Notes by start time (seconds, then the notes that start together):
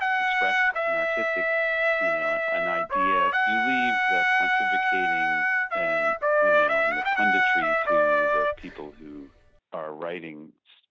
0.00 F#5
0.74 E5
2.90 C#5
3.32 F#5
5.70 E5
6.21 D5
6.68 E5
6.91 F#5
7.04 G5
7.16 F#5
7.61 E5
7.85 D5